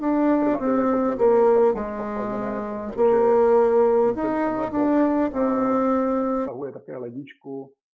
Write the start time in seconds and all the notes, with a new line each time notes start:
0.00 D4
0.58 C4
1.18 A#3
1.74 G#3
2.96 A#3
4.14 D#4
4.71 D4
5.32 C4